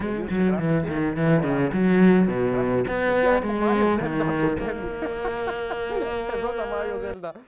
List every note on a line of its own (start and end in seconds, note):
0.00 0.27 G#3
0.29 0.58 F#3
0.58 0.87 E3
0.87 1.16 D#3
1.16 1.42 E3
1.42 1.71 C#3
1.72 2.27 F#3
2.27 2.84 B2
2.87 3.42 B3
3.42 3.99 G#3
4.00 4.57 D#3
4.59 7.14 A#3